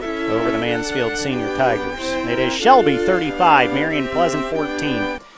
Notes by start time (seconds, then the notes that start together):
0.00 C#4 E4 A4 E5
0.64 D4 F#5
1.30 B3 G4 G5
1.95 C4 E4 C5
2.27 A#4
2.59 D4 F4 A4 F5
3.24 B3 D4 G4
3.89 C4 E5
4.53 B3 D4 G5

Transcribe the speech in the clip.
over the Mansfield Senior Tigers. It is Shelby 35, Marion Pleasant 14.